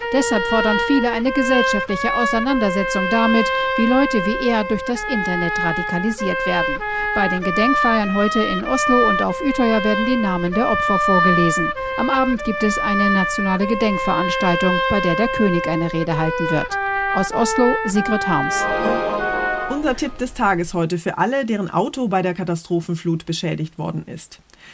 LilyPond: \new Staff \with { instrumentName = "oboe" } { \time 4/4 \tempo 4 = 97 ais'2 c''4 cis''4 | c''1 | gis'2 c''4 gis'4 | d''4 dis''4 d''4 c''4~ |
c''4 d''2 c''4 | d''2 c''2~ | c''2 b'4 g'4 | a'4 g'2 fis'4 | }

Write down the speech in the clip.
Deshalb fordern viele eine gesellschaftliche Auseinandersetzung damit, wie Leute wie er durch das Internet radikalisiert werden. Bei den Gedenkfeiern heute in Oslo und auf Utøya werden die Namen der Opfer vorgelesen. Am Abend gibt es eine internationale Gedenkveranstaltung, bei der der König eine Rede halten wird. Aus Oslo, Sigrid Harms. Unser Tipp des Tages heute für alle, deren Auto bei der Katastrophenflut beschädigt worden ist.